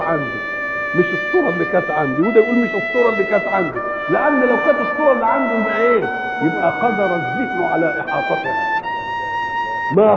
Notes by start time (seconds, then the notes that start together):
0.00 D5
2.22 E5
3.74 D5
5.25 E5
6.01 F#5
8.06 G5
8.43 A5
8.83 A#5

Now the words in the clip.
عندي مش الصورة اللي كانت عندي. وده يقول مش الصورة اللي كانت عندي. لأن لو كانت الصورة اللي عنده يبقى إيه؟ يبقى قدر الذهن على إحاطتها. ما